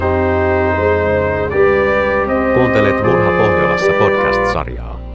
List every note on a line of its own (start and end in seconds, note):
0.00 0.74 C4
0.00 1.50 D#4
0.00 0.75 G4
0.00 1.50 C5
0.75 1.52 G#3
0.75 1.51 C5
1.50 2.25 G3
1.50 3.02 G4
1.50 2.28 B4
1.50 2.25 D5
2.25 3.01 C4
2.25 3.80 C5
2.25 3.03 D#5
3.02 3.79 F3
3.02 3.78 G#4
3.02 4.54 D5
3.80 4.54 G3
3.80 4.16 G4
3.80 4.54 B4
4.16 4.54 F4